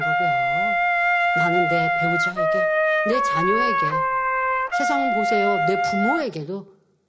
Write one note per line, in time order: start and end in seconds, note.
0.00 2.34 F5
2.35 3.12 D#5
3.12 3.90 C#5
3.90 4.68 C5
4.71 6.24 F5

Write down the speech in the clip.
거고요. 나는 내 배우자에게, 내 자녀에게, 세상 보세요. 내 부모에게도